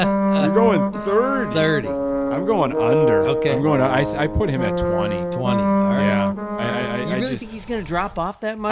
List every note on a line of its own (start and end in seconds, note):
0.00 0.91 G3
0.91 1.82 G#3
1.82 2.71 C#3
2.71 3.61 D#3
3.61 4.52 G#2
4.55 5.43 F3
5.43 6.34 G3
6.34 7.25 G#3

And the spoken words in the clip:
You're going 30. 30. I'm going under. Okay. I'm going. I, I put him at 20. 20. All right. Yeah. I, right. I, I, you really just. think he's going to drop off that much?